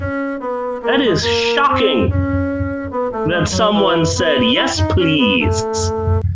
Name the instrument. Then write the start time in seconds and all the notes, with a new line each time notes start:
bassoon
0.00 C#4
0.39 B3
0.82 A#3
1.05 G#3
1.21 A#3
1.68 C4
2.08 C#4
2.90 B3
3.12 A3
3.30 G#3
3.51 F#3
3.72 E3
4.15 B3
4.54 E4
4.76 D#4
4.98 C#4
5.17 B3
5.39 A3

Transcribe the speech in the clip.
That is shocking. That someone said yes, please,